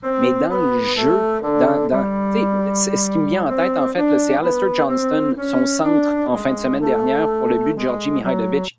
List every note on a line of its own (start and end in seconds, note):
0.02 0.49 C4
0.49 0.96 B3
0.96 1.41 A3
1.41 1.89 D3
1.91 3.46 G3
3.47 3.95 C4
3.95 4.41 D4
4.41 4.87 B3
4.87 5.34 C4
5.36 5.82 C#4
5.82 6.30 D4
6.33 6.80 G#3
6.80 7.75 A3
7.75 8.23 G#3
8.23 8.68 F#3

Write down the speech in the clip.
Mais dans le jeu, dans, dans ce qui me vient en tête, en fait, c'est Alistair Johnston, son centre en fin de semaine dernière pour le but de Georgi Mihailovic.